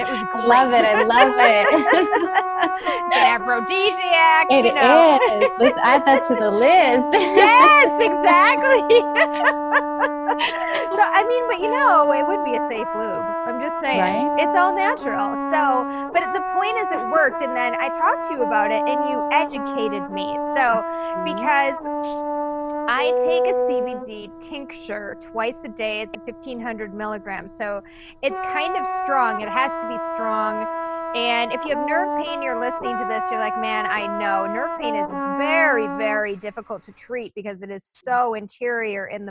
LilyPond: \new Staff \with { instrumentName = "trombone" } { \time 4/4 \tempo 4 = 53 fis'4 gis'4 fis'8 f'8 fis'4~ | fis'4 e'4 d'2~ | d'4~ d'16 e'4 d'4 e'8.~ | e'16 d'4 cis'4 fis'4 e'8.~ |
e'16 d'4 cis'8 d'8 e'4 d'8.~ | d'16 b4 e'2~ e'8.~ | e'4 fis'4 e'2 | d'8 e'8 fis'4 e'8. d'16 cis'4 | }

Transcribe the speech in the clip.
It was great. Love it. I love it. it's an aphrodisiac. It you know. is. Let's add that to the list. yes, exactly. so I mean, but you know, it would be a safe lube. I'm just saying, right? it's all natural. So, but the point is, it worked, and then I talked to you about it, and you educated me. So, mm-hmm. because I take a CBD tincture twice a day. It's 1500 milligrams. So it's kind of strong. It has to be strong. And if you have nerve pain, you're listening to this, you're like, man, I know. Nerve pain is very, very difficult to treat because it is so interior in the